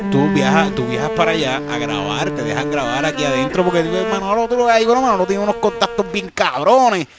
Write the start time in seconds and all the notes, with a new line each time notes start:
0.00 G3
0.70 A3
1.42 D3
2.82 D4
3.14 C4
3.53 A#3
3.85 A3
4.19 A#3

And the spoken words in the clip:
tú viajas, tú viajas para allá a grabar, te dejan grabar aquí adentro porque Manolo, tú lo ves ahí, bueno, Manolo tiene unos contactos bien cabrones.